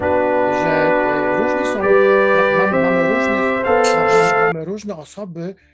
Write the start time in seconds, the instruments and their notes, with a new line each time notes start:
0.00 tuba B3, trombone D4, horn F#4, trumpet B4
1.79 tuba G3, trombone G4, horn B4, trumpet D5
2.70 tuba C4, horn C5, trumpet E5
3.63 tuba B3, trombone A4, trumpet F5
4.09 tuba A3